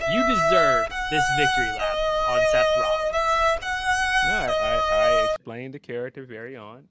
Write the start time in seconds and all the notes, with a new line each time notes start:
0.00 E5
0.90 F#5
1.78 D#5
3.12 E5
3.61 F#5
4.47 D#5